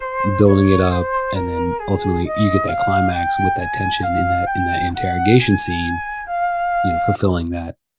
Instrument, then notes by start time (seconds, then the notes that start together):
flute
0.00 C5
0.47 C#5
0.90 C5
1.35 A#4
1.79 G#4
2.25 D#5
2.68 F5
3.13 G5
3.58 G#5
4.02 F5
4.46 G5
4.93 F#5
5.38 G#5
6.27 F5